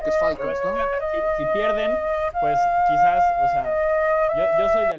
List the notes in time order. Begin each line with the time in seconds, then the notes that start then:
0.00 D#5
0.37 C#5
1.00 D#5
2.33 F5
3.64 D#5
4.28 E5